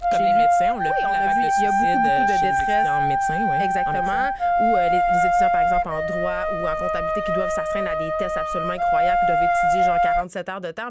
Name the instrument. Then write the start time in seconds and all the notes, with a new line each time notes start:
flute
0.00 F5
0.73 G5
4.38 F5
5.88 D#5
8.76 F5